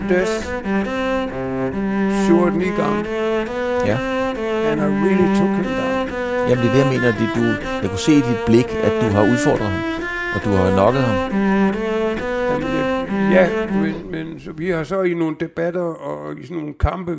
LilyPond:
\new Staff \with { instrumentName = "cello" } { \time 4/4 \tempo 4 = 138 g8 a8 b8 g8 c'4 c4 | g2 gis4 a4 | b4 c'4 a4 g4~ | g4 c'4 b4 c'4 |
f'8 e'8 d'8 c'8 ais2 | a4 d'4 e'4 f'4 | b4 c'4 g4 a4 | b4 c'4 g4 a8 g8 | }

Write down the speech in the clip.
Death 7-9 gange. Ja. And I really took him down. Jamen det er det, jeg mener. Det, du, jeg kunne se i dit blik, at du har udfordret ham, og du har nokket ham. Jamen, ja, men, men så vi har så i nogle debatter og i sådan nogle kampe,